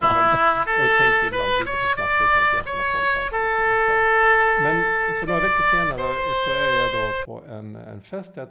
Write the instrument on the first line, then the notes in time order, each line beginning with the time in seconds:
oboe
0.01 E4
0.66 A4
1.31 B4
1.65 C#5
1.96 D5
2.65 C#5
3.31 A4
5.27 D5
5.97 C5